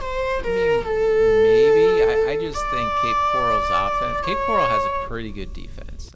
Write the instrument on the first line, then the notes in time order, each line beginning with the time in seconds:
viola
0.00 C5
0.43 A#4
0.84 A4
2.53 D5
4.23 C#5